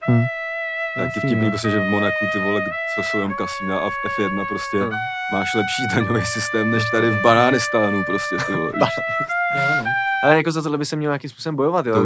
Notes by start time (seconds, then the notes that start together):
0.01 E5
1.63 D#5
2.71 E5
3.28 C#5
4.91 F#5
5.99 D5
8.72 E5
9.28 F5
9.84 G5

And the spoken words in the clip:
Hmm. Taky vtipný, no. prostě, že v Monaku ty vole, co jsou jenom kasína a v F1 prostě no. máš lepší daňový systém, než tady v. Banánistánu prostě, ty vole, jo, no. Ale jako za tohle by se měl nějakým způsobem bojovat, jo.